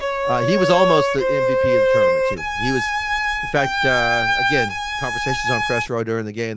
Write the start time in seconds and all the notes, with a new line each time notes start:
0.00 C#5
1.18 C5
2.37 G#5
3.54 G5
4.70 G#5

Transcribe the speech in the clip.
Uh, he was almost the MVP of the tournament, too. He was, in fact, uh, again, conversations on press row during the game.